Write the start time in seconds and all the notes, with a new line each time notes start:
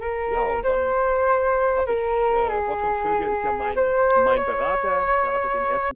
0.00 A#4
0.62 C5
1.86 A#4
2.48 G#4
3.75 C5
4.36 C#5